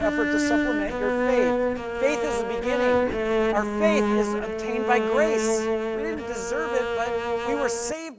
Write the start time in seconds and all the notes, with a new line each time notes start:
0.00 D4
0.90 B3
1.76 A#3
2.63 B3
3.12 A3
3.55 G#3
4.42 A3
6.17 A#3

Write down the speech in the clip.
effort to supplement your faith. Faith is the beginning. Our faith is obtained by grace. We didn't deserve it, but we were saved